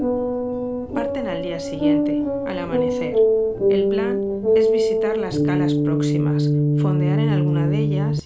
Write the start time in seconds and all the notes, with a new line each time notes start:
0.00 B3
0.92 C#4
1.79 D4
2.23 C#4
2.71 B3
3.12 A3
3.59 G3
4.42 A3
5.31 D3